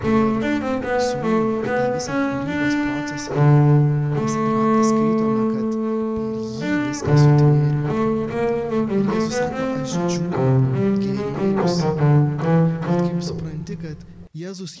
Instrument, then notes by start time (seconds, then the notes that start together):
double bass
0.03 A3
0.41 D4
0.61 C4
0.82 B3
1.22 A3
1.66 B3
2.07 C#4
2.46 D4
3.34 D3
4.15 A3
6.61 D4
7.06 D3
7.88 A3
8.30 A#3
8.70 A3
8.87 G3
9.11 A3
9.30 B3
9.51 C4
9.92 F3
10.35 C3
10.74 G3
11.15 G#3
11.37 G3
11.61 F3
11.79 D#3
11.99 D3
12.42 E3
12.86 F3